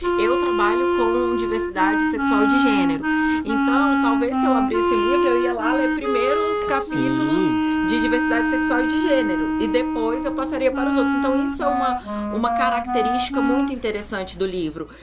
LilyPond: \new Staff \with { instrumentName = "clarinet" } { \time 4/4 \tempo 4 = 140 f'1 | dis'4 cis'2 dis'4 | cis'2 c'4 f'4~ | f'4 dis'4 gis'2 |
dis'1~ | dis'1~ | dis'4 cis'2 b4 | gis4 ais4 b4 cis'4 | }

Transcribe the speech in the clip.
eu trabalho com diversidade sexual e de gênero. Então, talvez se eu abrisse o livro, eu ia lá ler primeiro os capítulos Sim. de diversidade sexual e de gênero. E depois eu passaria para os outros. Então, isso é uma, uma característica muito interessante do livro.